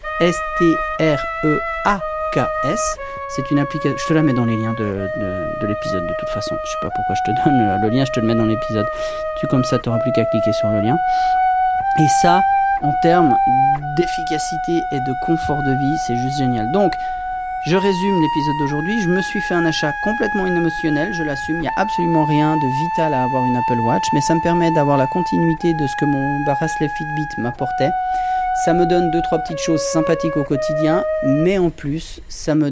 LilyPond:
\new Staff \with { instrumentName = "flute" } { \time 4/4 \tempo 4 = 61 dis''4 e''4 dis''4 cis''4~ | cis''4 dis''2 fis''4 | dis''2 e''4 fis''4 | g''4 fis''8 g''8 fis''2~ |
fis''2 ais''4 gis''4~ | gis''2 a''2~ | a''2 gis''2 | fis''2 cis''4 dis''4 | }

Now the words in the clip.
S-T-R-E-A-K-S. C'est une application. Je te la mets dans les liens de, de, l'épisode de toute façon. Je sais pas pourquoi je te donne le lien, je te le mets dans l'épisode. Tu comme ça, tu n'auras plus qu'à cliquer sur le lien. Et ça, en termes d'efficacité et de confort de vie, c'est juste génial. Donc, je résume l'épisode d'aujourd'hui. Je me suis fait un achat complètement inémotionnel, je l'assume. Il n'y a absolument rien de vital à avoir une Apple Watch, mais ça me permet d'avoir la continuité de ce que mon bracelet Fitbit m'apportait. Ça me donne deux, trois petites choses sympathiques au quotidien, mais en plus, ça me